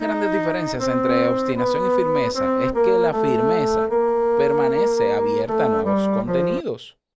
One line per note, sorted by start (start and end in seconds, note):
0.00 0.78 D#4
0.78 1.55 C4
1.55 2.33 B3
2.34 2.73 C4
2.73 3.11 A#3
3.11 3.89 A3
3.89 5.44 A#3
5.47 5.84 A3
5.84 6.23 G3
6.27 6.61 F3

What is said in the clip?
grandes diferencias entre obstinación y firmeza es que la firmeza permanece abierta a nuevos contenidos.